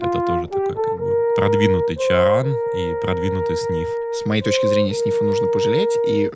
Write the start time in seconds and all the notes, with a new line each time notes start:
0.00 F4
0.50 G4
0.75 A4
0.98 A#4
1.96 C5
2.43 A#4
4.40 C5
4.89 A#4